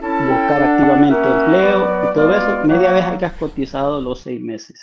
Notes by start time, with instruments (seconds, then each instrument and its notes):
0.00 bassoon C#4, clarinet E4, oboe A4, flute A5
0.28 flute G5
0.53 clarinet D4, bassoon D4, flute F#5
1.05 bassoon A#3, clarinet C#4, oboe F#4, flute E5
1.59 clarinet F#3, bassoon B3, flute D5
2.12 bassoon B2, clarinet G#3, oboe F4
2.66 bassoon F#3, clarinet A#3, oboe F#4, flute C#5